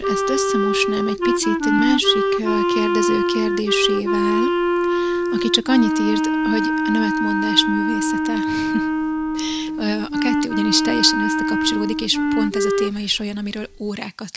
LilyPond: \new Staff \with { instrumentName = "clarinet" } { \time 4/4 \tempo 4 = 149 g'2. f'8 e'8 | d'4 g'4 f'2~ | f'4 g'4 f'2~ | f'2 dis'2~ |
dis'1~ | dis'1~ | dis'4 d'4 dis'2~ | dis'2 d'4 g'4 | }